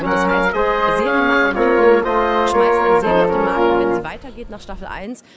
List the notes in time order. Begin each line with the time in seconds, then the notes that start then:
0.00 F#3 C#4 A#4 F#5
0.28 F5
0.52 G#3 G#4 C5 D#5
1.04 C#4 C#5 F5
1.53 C4 F4 A#4 C#5
1.80 A#3
2.03 A3 F4 C5 D#5
2.52 A#3 A#4 C#5
3.01 F3 D#4 A4 C5
3.27 C#4 A#4
3.54 A#2 F4